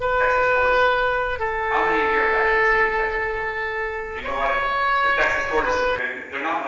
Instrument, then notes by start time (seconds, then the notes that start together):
oboe
0.00 B4
1.39 A4
4.24 C#5
5.64 B4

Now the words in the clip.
Texas tortoises. How many here have actually seen a Texas tortoise? You know what? The Texas tortoise